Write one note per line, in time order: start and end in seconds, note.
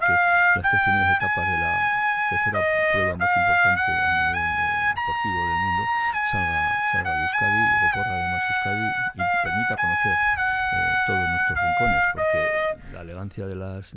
0.00 0.60 F5
0.63 1.19 G5
1.19 2.53 G#5
2.53 3.13 D#5
3.19 3.76 F5
3.76 4.33 F#5
4.33 4.93 G#5
4.95 6.13 A#5
6.13 7.03 G#5
7.04 7.33 F#5
7.33 7.92 G#5
7.92 9.12 F#5
9.18 9.45 F5
9.45 9.75 F#5
9.76 10.37 G#5
10.37 11.55 F#5
11.55 12.15 F5
12.17 12.77 D#5